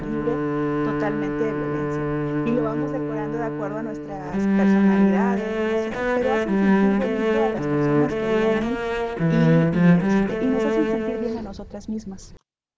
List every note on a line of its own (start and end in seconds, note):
0.00 4.32 D3
4.32 5.37 G3
5.37 5.91 A3
5.94 6.21 B3
6.22 6.47 A3
6.47 7.01 G3
7.02 7.57 A3
7.57 8.09 D3
8.09 8.62 A3
8.62 9.16 A#3
9.19 9.73 E3
9.73 10.00 F3
10.00 10.28 G3
10.28 11.36 A3